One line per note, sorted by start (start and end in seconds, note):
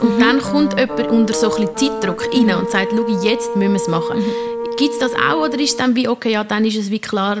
0.00 0.42 A#3
0.42 0.85 G3
0.87 1.29 D3
1.29 1.72 D#3
1.73 2.16 A3
2.17 5.81 A#3